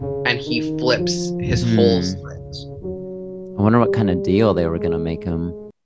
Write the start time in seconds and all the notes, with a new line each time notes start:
0.00 C#3
0.45 D#3
0.97 F3
1.91 C#3
2.82 F#3
3.81 G3
4.76 G#3